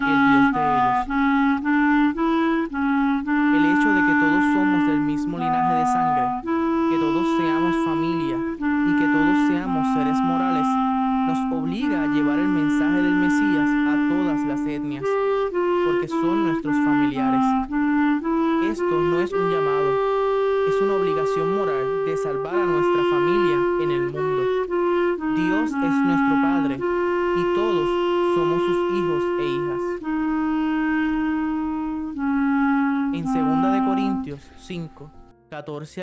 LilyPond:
\new Staff \with { instrumentName = "clarinet" } { \time 4/4 \tempo 4 = 56 cis'8 b8 cis'8 d'8 e'8 cis'8 d'4~ | d'4 b4 e'2 | d'4 c'2 d'4~ | d'2 g'8 f'8 e'8 d'8 |
c'8 d'8 e'8 f'8 g'2~ | g'4 f'4. fis'8 f'8 dis'8 | cis'4 f'2. | dis'2 cis'4 c'4 | }